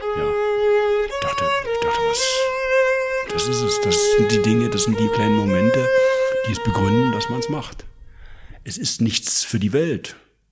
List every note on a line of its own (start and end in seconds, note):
0.00 1.09 G#4
1.10 1.64 C#5
1.65 2.17 A#4
2.17 3.26 C5
3.28 4.91 G#4
4.93 5.46 A#4
5.46 6.53 C5
6.53 7.62 A#4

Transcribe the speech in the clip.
Ja. Ich dachte, ich dachte, was, das ist es. Das sind die Dinge, das sind die kleinen Momente, die es begründen, dass man es macht. Es ist nichts für die Welt.